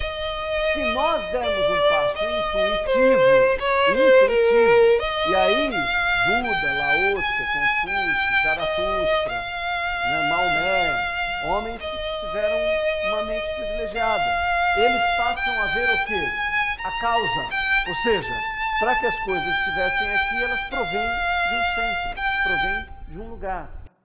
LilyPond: \new Staff \with { instrumentName = "violin" } { \time 4/4 \tempo 4 = 84 dis''2 d''4 dis''4 | c''4 cis''8 c''8 ais'4 dis''4 | f''4 g''4 gis''4 g''4 | dis''4 f''2.~ |
f''8 dis''2. f''8~ | f''4. g''4 gis''4 ais''8~ | ais''8 g''8 ais''8 a''4. g''4~ | g''4 f''2 g''4 | }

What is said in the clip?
Se nós dermos um passo intuitivo, intuitivo, e aí Buda, Lao Tse, Confúcio, Zaratustra, né, Maomé, homens que tiveram uma mente privilegiada, eles passam a ver o que? A causa. Ou seja, para que as coisas estivessem aqui, elas provêm de um centro, provêm de um lugar.